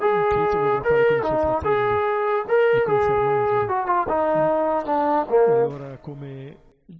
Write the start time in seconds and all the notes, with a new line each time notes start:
0.00 G#4
0.84 A#4
1.22 D#4
1.64 G#4
2.48 A#4
2.87 G#4
3.68 F#4
3.86 F4
4.08 D#4
4.85 D4
5.29 A#3